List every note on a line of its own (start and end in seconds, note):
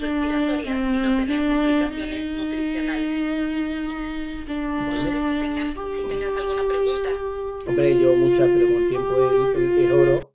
0.00 0.64 D4
0.64 1.28 C4
1.28 1.90 D4
1.90 4.46 D#4
4.47 5.75 D4
5.75 7.66 G4
7.66 8.93 F4
8.93 9.55 G4
9.55 10.19 F4